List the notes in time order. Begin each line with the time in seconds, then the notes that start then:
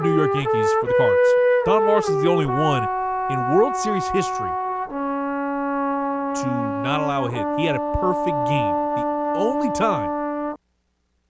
0.00 G4
0.44 A4
0.85 B4
1.64 A4
2.04 G4
2.47 F#4
4.89 C#4
7.34 D4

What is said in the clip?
New York Yankees for the Cards. Don Larsen's the only one in World Series history to not allow a hit. He had a perfect game. The only time